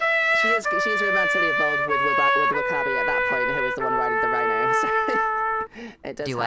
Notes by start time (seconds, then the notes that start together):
0.00 E5
0.64 D5
1.88 C#5
2.53 B4
3.80 A4